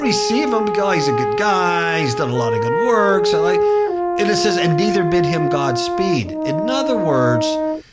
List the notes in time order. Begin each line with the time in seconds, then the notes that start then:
0.00 G#4
2.33 A#4
3.10 G#4
3.87 F4
6.24 D#4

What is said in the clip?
receive him because he's a good guy. He's done a lot of good works. I like, and it says, and neither bid him Godspeed. In other words,